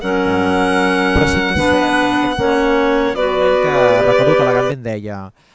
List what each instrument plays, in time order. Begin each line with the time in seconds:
0.00 bassoon F#3, clarinet C#4 A#4, violin F#5
1.54 bassoon B3, clarinet D4 B4
2.36 bassoon A#3, clarinet C#4 C#5
3.14 bassoon B3, clarinet F#4 B4, violin D5
3.95 clarinet G4